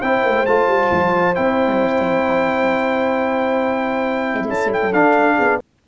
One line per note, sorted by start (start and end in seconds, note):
0.00 0.23 C4
0.00 0.46 E4
0.00 4.48 C5
0.00 0.45 G5
0.23 0.45 A#3
0.45 0.67 A3
0.45 1.34 F4
0.45 1.35 A5
0.67 0.89 G3
0.91 1.35 F3
1.34 4.48 C4
1.34 4.92 E4
1.34 4.48 G5
4.48 4.93 C#4
4.48 5.35 A4
4.48 4.72 A5
4.73 4.93 G5
4.93 5.38 D4
4.93 5.61 D4
4.93 5.60 F5
5.35 5.61 B3
5.35 5.58 G#4